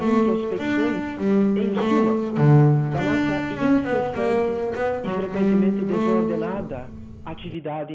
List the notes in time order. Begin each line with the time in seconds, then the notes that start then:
0.00 A3
0.58 D4
1.17 G3
1.79 A3
2.37 D3
2.98 D4
3.56 C#4
3.84 B3
4.14 A#3
4.75 B3
5.04 F#3
5.34 G3
5.92 A3